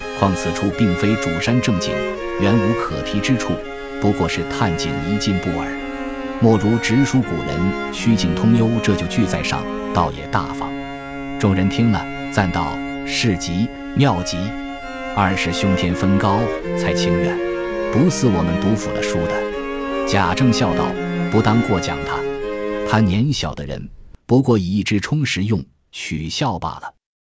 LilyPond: <<
  \new Staff \with { instrumentName = "violin" } { \time 4/4 \tempo 4 = 83 gis''4 f''4 dis''4 cis''4 | dis''4 f''2.~ | f''4 fis''4 f''4 dis''4~ | dis''2 f''2~ |
f''2.~ f''8 dis''8 | f''2 cis''4 c''4 | cis''4 dis''4 c''4 cis''4 | dis''4 f''2 c''4 | }
  \new Staff \with { instrumentName = "violin" } { \time 4/4 dis''4 cis''4 c''4 ais'4 | gis'1~ | gis'4 ais'4 f'4 ais'4 | gis'1~ |
gis'1~ | gis'4 c''4 f'8 g'8 a'4 | ais'2 gis'4. g'8 | gis'4. fis'8 gis'2 | }
  \new Staff \with { instrumentName = "viola" } { \time 4/4 gis'2~ gis'8 fis'8 f'4 | dis'4 cis'2.~ | cis'1 | c'8 ais8 c'4 cis'2~ |
cis'1~ | cis'4 c'4 cis'8 dis'8 f'4~ | f'4 dis'2 cis'4 | c'4 cis'2 dis'4 | }
  \new Staff \with { instrumentName = "cello" } { \time 4/4 c'4 cis'4 gis4 ais4 | c'4 cis'4 cis4 cis'4 | c'4 ais4 gis4 fis4 | gis8 fis8 gis4 cis2~ |
cis2. cis'4~ | cis'8 c'8 ais8 a8 ais4 f4 | ais8 gis8 g4 gis4 ais4 | gis8 fis8 f8 dis8 cis4 gis4 | }
>>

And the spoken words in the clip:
况此处并非主山正景，原无可提之处，不过是探景一进步耳。莫如直书古人曲径通幽，这就句在上，倒也大方。众人听了，赞道：“是极妙极，二是胸天分高，才情远，不似我们读腐了书的。”贾政笑道：“不当过奖他，他年小的人，不过以一支充实用，取笑罢了。